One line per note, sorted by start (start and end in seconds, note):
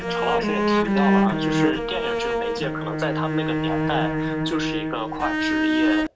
0.00 0.42 A#3
0.42 0.85 G#3
0.86 1.29 G3
1.30 1.74 D#3
1.74 2.60 A#3
2.60 5.20 D#3
5.20 6.07 D#4